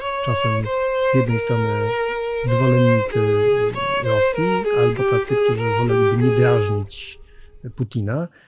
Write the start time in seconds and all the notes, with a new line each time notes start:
0.00 C#5
0.65 C5
1.28 A#4
2.47 C5
3.11 G#4
3.74 C#5
4.03 C5
4.33 A#4
4.64 G#4
4.96 G4
5.28 G#4
5.58 A#4
5.88 G4
6.20 G#4